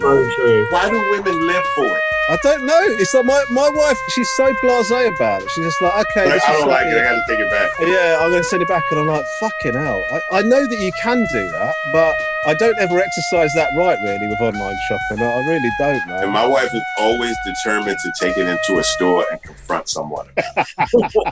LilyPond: \new Staff \with { instrumentName = "trumpet" } { \time 4/4 \tempo 4 = 99 ais'4. c''8 cis''4 dis''4 | cis''2 c''2~ | c''4 cis''4 dis''4 f''4 | dis''8. cis''16 b'4 cis''4 dis''4~ |
dis''2 e''4 dis''4~ | dis''4 f''2. | fis''4 gis''4. fis''4.~ | fis''2 dis''2 | }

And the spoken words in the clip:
so true. why do women live for it I don't know. It's like my, my wife, she's so blasé about it. She's just like, okay, like, i is don't like it i gotta take it back uh, Yeah, I'm going to send it back. And I'm like, fucking hell. I, I know that you can do that, but I don't ever exercise that right, really, with online shopping. I, I really don't, man. and my wife is always determined to take it into a store and confront someone